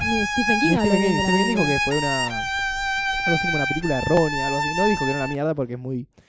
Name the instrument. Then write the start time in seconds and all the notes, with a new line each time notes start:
violin
0.00 G#5
0.79 A#5
1.56 G#5
1.91 A#5
2.30 G5
3.83 A5